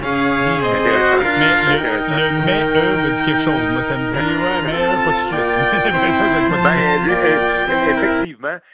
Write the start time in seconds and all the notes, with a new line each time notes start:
0.00 C#4 G#4 C#5 F5
0.60 C4 C5 D#5
0.91 F#4
1.17 D4 A#4 F5
1.23 F4
1.77 D#4 G5
2.39 D#3
3.55 D#4
4.13 D4 F4 A#5
4.71 C4 A4 A5
5.29 A#3 D5 G5
5.89 C4 E4 C5
6.47 F3 F4 A5
7.07 A#3 D5 G5
7.65 C4 E4 C5
7.96 A#4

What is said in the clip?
Hmm. Intéressant. Mais le, le mais eux me dit quelque chose. Moi, ça me dit ouais, mais eux, pas tout de suite. J'ai l'impression que je vais pas tout de ben, suite. Euh, euh, effectivement.